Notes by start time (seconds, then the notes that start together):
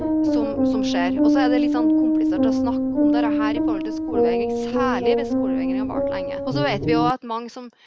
0.00 D#4
0.26 D4
0.40 C#4
0.56 C4
1.16 D4
1.75 D#4
2.36 C4
2.95 D4
3.55 D#4
4.13 A#3
4.72 B3
5.02 A#3
5.29 C4
5.93 C#4
6.50 C#3
6.82 D#3